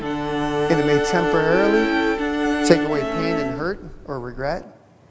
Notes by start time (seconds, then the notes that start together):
0.00 D3 D4 A4 F#5
0.73 D4
1.45 C#4 E4 G5
2.17 D4 F#5
2.87 A3 C#4 E5